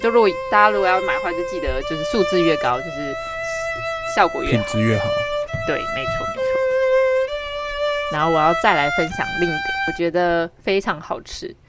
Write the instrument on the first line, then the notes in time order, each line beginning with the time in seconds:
violin
0.00 C5
1.81 D5
2.73 E5
4.54 D5
5.48 E5
6.36 C5
7.27 D5
8.19 E5
8.64 F5
9.10 G5